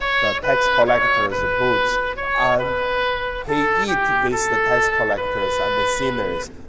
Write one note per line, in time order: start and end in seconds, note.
0.00 0.41 C#5
0.42 0.85 B4
0.86 1.29 C#5
1.30 2.16 B4
2.16 2.58 C#5
2.58 3.44 B4
3.47 3.87 A4
3.87 4.30 G4
4.31 5.16 A4
5.16 6.46 B4